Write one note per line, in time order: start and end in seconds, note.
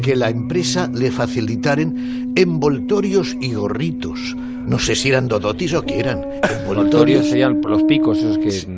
0.00 5.82 B3
5.85 6.74 C#4
6.74 7.64 D4
7.64 8.50 D#4